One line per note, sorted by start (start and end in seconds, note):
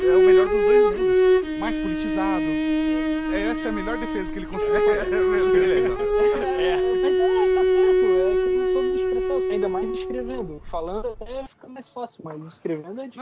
0.00 0.46 F#4
0.46 0.93 G#4
0.96 1.42 F#4
1.42 4.52 D#4
4.53 5.01 G#4
5.01 5.95 F#4
5.95 6.42 G#4
6.42 10.47 F#4